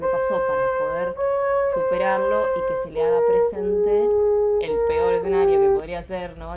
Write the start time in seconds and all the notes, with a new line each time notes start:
0.00 C5
1.16 C#5
1.72 C5
2.94 A#4
3.53 G#4
4.65 A#4
5.23 G4